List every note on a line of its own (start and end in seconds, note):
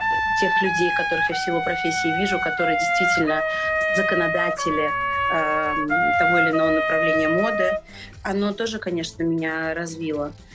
0.00 0.64 A5
0.64 1.30 G#5
1.31 2.58 F#5
2.58 3.23 F5
3.26 4.57 D#5
4.57 5.88 C#5
5.89 6.52 F5
6.52 7.82 D#5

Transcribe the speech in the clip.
тех людей, которых я в силу профессии вижу, которые действительно законодатели э, того или иного направления моды, оно тоже, конечно, меня развило.